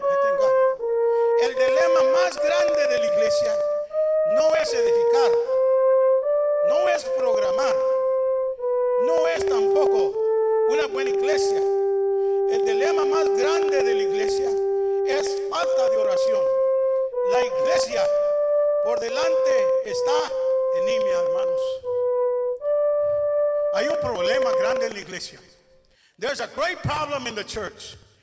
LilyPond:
\new Staff \with { instrumentName = "horn" } { \time 4/4 \tempo 4 = 77 cis''8 c''8 ais'4 c''4 d''4~ | d''4 dis''4 ais'4 c''4 | d''4 c''2 b'4 | g'4 a'4 g'2~ |
g'1 | c''2 b'8 c''8 d''4~ | d''8 c''4 b'8 c''2 | b'4 d''2 c''4 | }